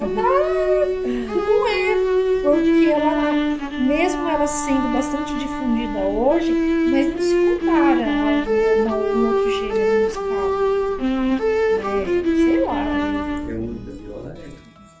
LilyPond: \new Staff \with { instrumentName = "viola" } { \time 4/4 \tempo 4 = 142 fis'2. gis'4 | fis'2 e'4 d'4~ | d'8 cis'16 d'2.~ d'16~ | d'2. e'4~ |
e'4 f'4 e'4 d'4 | a'4 g'2 a'4 | g'2 c'4 a'4 | g'8 f'8 e'4 d'2 | }